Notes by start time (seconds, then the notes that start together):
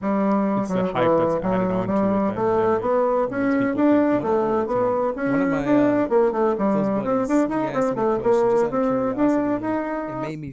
0.01 G3
0.68 F#3
0.93 E3
1.42 F#3
1.86 G3
2.35 A3
2.80 B3
3.30 C#4
3.75 D4
4.22 A3
4.66 B3
5.15 C#4
5.64 D4
6.09 A#3
6.32 A3
6.58 G3
7.04 C4
7.27 D4
7.49 D#4
7.73 C4
7.95 A3
8.23 A#3
8.70 C4
9.15 D4
9.60 D#4